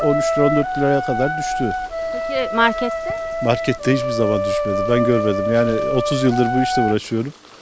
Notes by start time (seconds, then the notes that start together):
0.00 E5
0.62 F#5
1.89 E5
3.78 D5
6.29 F#5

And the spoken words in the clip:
13 lira 14 liraya kadar düştü. Peki markette? Markette hiçbir zaman düşmedi. Ben görmedim. Yani 30 yıldır bu işte uğraşıyorum.